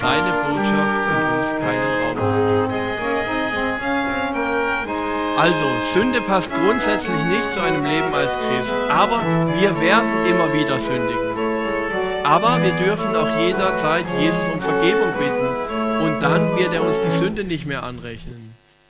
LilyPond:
<<
  \new Staff \with { instrumentName = "violin" } { \time 4/4 \tempo 4 = 111 ais'2. c''4 | gis'4 dis''2 f''4 | g''4 gis''2. | e''4 fis''4. e''8 dis''4 |
e''4. d''8 cis''2 | b'4 cis''4 d''2 | cis''4 b'4 cis''4 a'4 | b'4 cis''4 b'4 a'4 | }
  \new Staff \with { instrumentName = "oboe" } { \time 4/4 f'4 g'2 gis'4 | dis'4 gis'2. | ais'4 c''2. | gis'4 cis''4 b'8 ais'8 b'4~ |
b'4 a'8 gis'8 a'2 | b'4 a'2 gis'4 | e'4 fis'4 gis'4 fis'4~ | fis'8 e'2 d'8 cis'4 | }
  \new Staff \with { instrumentName = "saxophone" } { \time 4/4 d'2 dis'2 | c'4. cis'8 dis'8 c'8 cis'4~ | cis'4 dis'2. | e'8 dis'8 cis'4 fis'2 |
b4 e'2.~ | e'2 fis'4 b4 | a2 gis4 cis'4 | b4 a4 gis4 a8 cis'8 | }
  \new Staff \with { instrumentName = "double bass" } { \time 4/4 ais4 g4 dis4 gis4 | gis,4 gis8 ais8 c'8 gis8 cis'8 c'8 | ais4 gis2. | cis'8 b8 a8 gis8 fis4 b8 a8 |
gis8 fis8 e4 a2 | gis4 a8 gis8 fis4 e4 | a4 fis4 f4 fis4 | gis4 a4 e4 fis8 e8 | }
>>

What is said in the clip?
seine Botschaft in uns keinen Raum hat. Also, Sünde passt grundsätzlich nicht zu einem Leben als Christ, aber wir werden immer wieder sündigen. Aber wir dürfen auch jederzeit Jesus um Vergebung bitten und dann wird er uns die Sünde nicht mehr anrechnen.